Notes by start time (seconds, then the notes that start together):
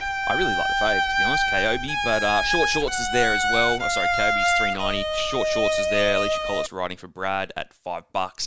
0.00 G5
1.87 G#5
2.87 F#5
3.79 F5
4.79 D#5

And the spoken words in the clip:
I really like the fave, to be honest, Kobe. But uh, short shorts is there as well. Oh, sorry, Kobe's three ninety. Short shorts is there. Alicia Collis riding for Brad at five bucks.